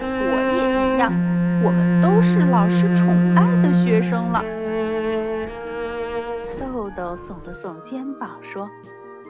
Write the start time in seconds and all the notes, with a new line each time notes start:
0.00 C4
1.07 F3
4.38 A3
5.47 A#3